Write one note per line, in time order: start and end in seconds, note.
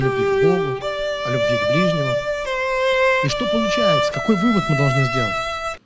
0.00 0.81 G4
0.81 2.45 D5
2.45 3.27 C5
3.28 4.10 D5
4.12 5.76 E5